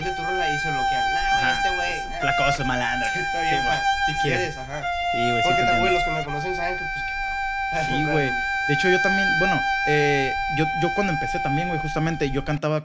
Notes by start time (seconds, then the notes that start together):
0.00 G5
2.20 F5
2.59 G5
4.81 F5
6.26 G5